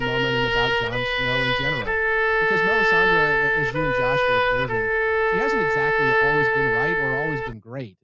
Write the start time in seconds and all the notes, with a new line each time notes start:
0.00 A#4
0.91 B4
1.85 A4
3.73 B4
4.68 A4